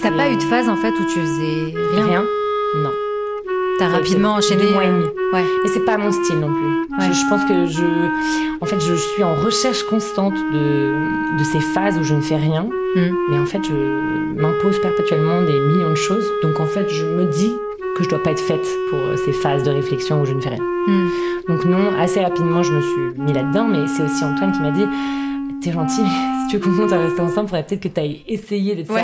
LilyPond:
\new Staff \with { instrumentName = "clarinet" } { \time 4/4 \tempo 4 = 70 e'2 gis'2 | fis'4 gis'4 fis'4 f'8 e'8 | cis'4 dis'4 gis'2 | dis'2~ dis'8. fis'8 f'8 dis'16~ |
dis'8. gis'2.~ gis'16~ | gis'8. fis'2.~ fis'16 | f'4 fis'4 f'4 cis'4~ | cis'2 c'4 f'4 | }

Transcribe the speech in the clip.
T'as pas euh, eu de phase en fait où tu faisais rien. Rien? Non. T'as rapidement enchaîné. deux mois et euh, demi. Ouais. Mais c'est pas mon style non plus. Ouais. Je, je pense que je, en fait, je suis en recherche constante de de ces phases où je ne fais rien. Mm. Mais en fait, je m'impose perpétuellement des millions de choses. Donc en fait, je me dis que je dois pas être faite pour ces phases de réflexion où je ne fais rien. Mm. Donc non, assez rapidement, je me suis mis là-dedans. Mais c'est aussi Antoine qui m'a dit. T'es gentil, mais si tu veux qu'on monte un restaurant ensemble, faudrait peut-être que t'ailles essayer d'être Ouais.